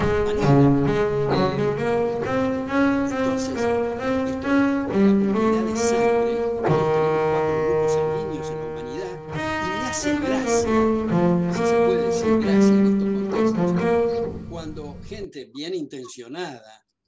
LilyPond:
\new Staff \with { instrumentName = "double bass" } { \time 4/4 \tempo 4 = 135 gis4 cis4 gis4 fis8 gis8 | ais4 c'4 cis'4 c'4 | ais4 c'4 cis'4 g4 | a4 ais2 dis4~ |
dis1~ | dis4 dis'4. d'8 c'8 ais8 | a4 f4 ais4. a8 | g2 a8 f8 ais4 | }